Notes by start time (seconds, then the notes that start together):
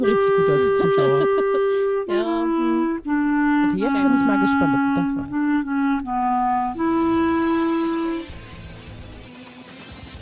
0.00 G4
2.06 F4
2.23 E4
3.05 D4
3.76 C#4
5.28 D4
5.63 C#4
6.03 B3
6.75 E4